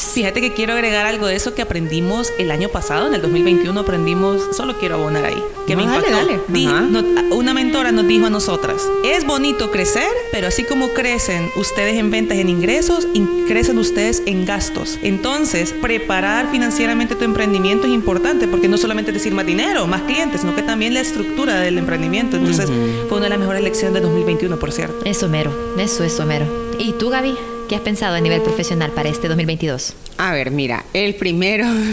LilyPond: \new Staff \with { instrumentName = "viola" } { \time 4/4 \tempo 4 = 65 gis'2 ais'4 gis'8 f'8 | g'4 gis'4 g'4 f'4 | dis'8 f'8 g'4 gis'4 ais'4 | c''4 f'2~ f'8 dis'8~ |
dis'4. d'4 g'4 f'8~ | f'8 dis'4 d'4 dis'4 c'8~ | c'8 ais4 a4 ais4.~ | ais2~ ais8 a8 ais4 | }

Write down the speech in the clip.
Fíjate que quiero agregar algo de eso que aprendimos el año pasado, en el 2021 aprendimos, solo quiero abonar ahí, que No, me dale, impactó. dale. Di- no- una mentora nos dijo a nosotras, es bonito crecer, pero así como crecen ustedes en ventas, en ingresos, in- crecen ustedes en gastos. Entonces, preparar financieramente tu emprendimiento es importante, porque no solamente es decir más dinero, más clientes, sino que también la estructura del emprendimiento. Entonces, fue una de las mejores lecciones de 2021, por cierto. Eso mero, eso es mero. ¿Y tú, Gaby? ¿Qué has pensado a nivel profesional para este 2022? A ver, mira, el primero